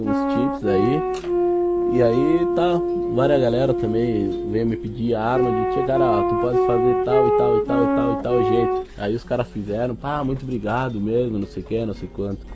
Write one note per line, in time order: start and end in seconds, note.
0.00 0.59 C#4
0.60 1.19 F#4
1.19 5.30 F4
5.30 5.89 F#4
5.89 6.48 F4
6.48 7.06 F#4
7.06 7.63 G#4
7.63 8.22 C#4
8.25 8.83 F#4